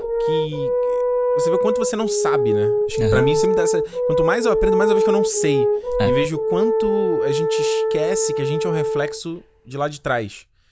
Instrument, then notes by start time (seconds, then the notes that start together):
horn
0.00 A#4
0.51 B4
1.97 G#4
2.91 A4
3.92 B4
4.37 A4
5.32 G#4
5.83 B4
6.33 A4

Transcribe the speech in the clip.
que você vê o quanto você não sabe, né? Acho que pra Aham. mim sempre dá essa. Quanto mais eu aprendo, mais eu vejo que eu não sei. É. E vejo o quanto a gente esquece que a gente é um reflexo de lá de trás,